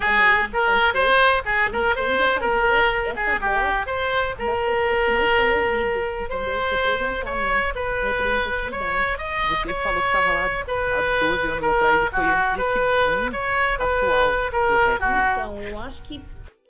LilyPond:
\new Staff \with { instrumentName = "oboe" } { \time 4/4 \tempo 4 = 124 gis'4 ais'4 c''4 gis'8 ais'8 | c''4 ais'4. gis'8 g'4 | c''4 ais'2.~ | ais'4 c''2 cis''4 |
b'2 cis''4 dis''4 | cis''2 b'2 | ais'4 fis'4 b'4. cis''8~ | cis''8 b'4. ais'4 fis'4 | }